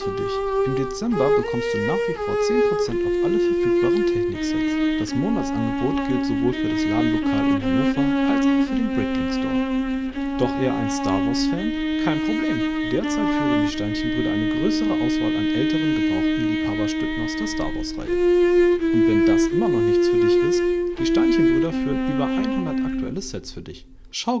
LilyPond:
\new Staff \with { instrumentName = "viola" } { \time 4/4 \tempo 4 = 83 g'4. gis'8 ais'4 gis'4 | f'2 dis'4 cis'4~ | cis'4 dis'4 cis'8 c'8 cis'4 | c'2 cis'2 |
dis'2 d'4 dis'4~ | dis'1~ | dis'4 f'4 e'4 f'4~ | f'4 e'4 c'2 | }